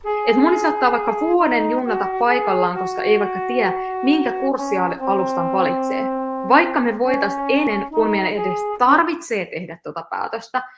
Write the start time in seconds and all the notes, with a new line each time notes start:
0.03 G#4
1.36 D#4
1.82 F#4
2.24 G#4
2.70 F#4
4.52 C#4
4.95 C4
7.00 C#4
7.90 D#4
8.33 G#4
8.82 C#4